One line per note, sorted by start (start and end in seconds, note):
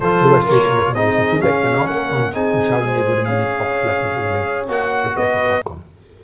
0.00 0.45 F3
0.00 0.95 F4
0.00 0.44 A4
0.00 0.45 C5
0.44 0.92 A#3
0.44 0.91 A#4
0.44 0.94 C#5
0.94 1.40 C4
0.94 1.39 D#4
0.94 1.88 G#4
0.94 1.41 D#5
1.39 2.33 C#4
1.39 1.87 C#4
1.39 1.86 F5
1.86 2.34 A#3
1.86 2.32 A#4
1.86 2.33 F#5
2.32 2.81 C4
2.32 2.79 D#4
2.32 2.79 G#4
2.32 3.25 G#5
2.79 3.28 G#3
2.79 4.67 G#4
2.79 3.27 C5
3.25 4.68 C#4
3.25 5.15 C#5
3.25 4.65 F5
4.68 5.15 A#3
4.68 5.62 F#4
4.68 5.16 F#5
5.16 5.62 B3
5.16 5.62 B4
5.16 5.62 D#5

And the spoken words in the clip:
drüber steht und das noch ein bisschen zudeckt, genau. Und ein Chardonnay würde man jetzt auch vielleicht nicht unbedingt als erstes drauf kommen.